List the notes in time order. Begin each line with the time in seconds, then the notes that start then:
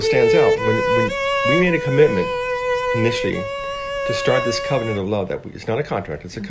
0.01 A4
0.57 B4
1.08 C#5
1.65 B4
3.33 C#5